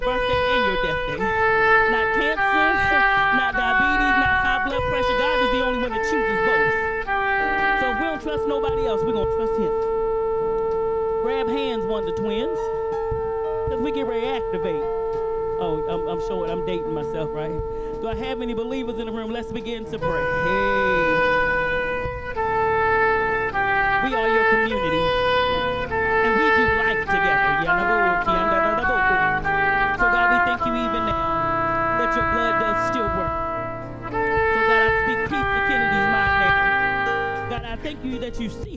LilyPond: \new Staff \with { instrumentName = "oboe" } { \time 4/4 \tempo 4 = 51 b'4 a'4 g'4 fis'4 | b'4 a'4 g'4 a'4~ | a'1~ | a'1~ |
a'4 b'2 a'4 | g'8 a'8 b'4 a'4 g'8 f'8 | e'8 fis'8 g'8 f'8 e'2~ | e'4 a'4 g'2 | }